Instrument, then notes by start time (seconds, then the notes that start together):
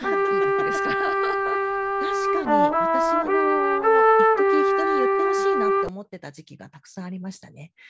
trombone
0.03 G4
2.46 D4
2.71 E4
3.27 G4
3.83 A4
4.36 G4